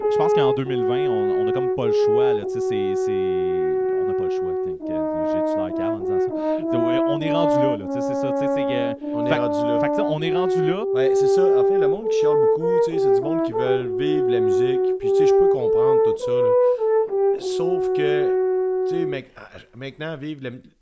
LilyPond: \new Staff \with { instrumentName = "horn" } { \time 4/4 \tempo 4 = 100 gis'4 fis'2 gis'4 | fis'1 | dis'4. e'8 fis'8 dis'8 e'4 | d'4 cis'2 d'4~ |
d'4 fis'4 g'2 | a'4 ais'8 g'8 e'8 a'16 g'16 fis'4~ | fis'4 g'4 a'4 b'4 | a'8 g'8 fis'2. | }